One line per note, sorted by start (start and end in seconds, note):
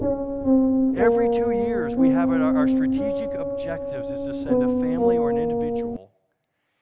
0.00 0.44 C#4
0.44 0.94 C4
0.97 1.96 A#3
1.96 2.96 C4
2.96 4.46 C#4
4.48 4.98 B3
4.98 5.96 A#3